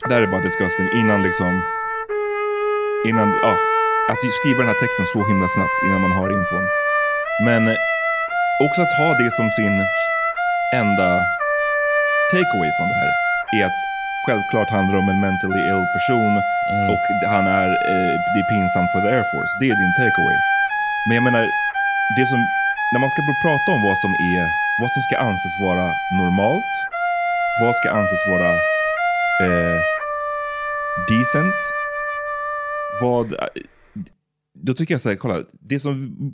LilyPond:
\new Staff \with { instrumentName = "trumpet" } { \time 4/4 \tempo 4 = 58 a'2 gis'4 a'4 | b'4 c''4 d''4 e''4 | f''4 e''4 f''4 d''4 | f''4 g''2 f''4~ |
f''2. g''4 | gis''4 g''4 gis''2 | g''2 f''4 dis''4 | f''8 dis''8 d''2. | }